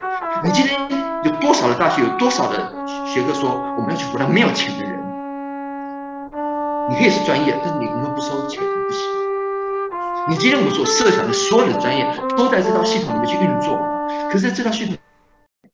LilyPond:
\new Staff \with { instrumentName = "trombone" } { \time 4/4 \tempo 4 = 133 fis'8 e'8 d'8 cis'8 e'2 | fis'2 cis'2~ | cis'1~ | cis'2 d'2~ |
d'2. g'4~ | g'2 f'4 g'4 | a'4 g'4 d'4 c'4 | a4 d'2. | }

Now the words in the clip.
你今天有多少的大学，有多少的学科说我们要去服务没有钱的人？你可以是专业，但你你们不收钱不行。你今天我们所设想的所有的专业都在这套系统里面去运作嘛？可是在这套系统